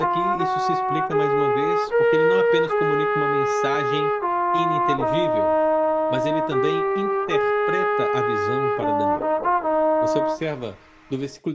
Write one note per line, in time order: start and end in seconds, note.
0.00 0.38 F4
0.38 1.10 F#4
1.10 1.87 G#4
1.91 2.67 A#4
2.69 4.21 G#4
4.21 4.98 F4
5.00 6.51 D#4
6.51 7.28 G4
7.29 8.81 G#4
8.81 9.20 D4
9.21 9.40 D#4
9.43 9.62 F4
9.62 10.39 D#4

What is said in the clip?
aqui isso se explica mais uma vez porque ele não apenas comunica uma mensagem ininteligível, mas ele também interpreta a visão para Daniel. Você observa do versículo